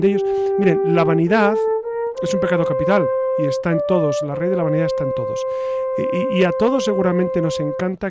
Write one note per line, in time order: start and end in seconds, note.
0.00 1.22 G4
1.26 1.83 A4
1.83 2.13 A#4
2.15 3.68 C5
3.68 4.29 D5
4.31 7.98 C5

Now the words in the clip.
de ellos? Miren, la vanidad es un pecado capital y está en todos, la raíz de la vanidad está en todos. Y, y, a todos seguramente nos encanta